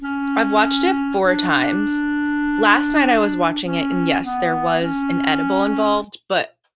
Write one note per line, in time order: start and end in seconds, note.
0.00 1.20 C#4
1.24 3.64 D4
3.64 4.24 C#4
4.24 4.81 B3
4.81 6.01 C#4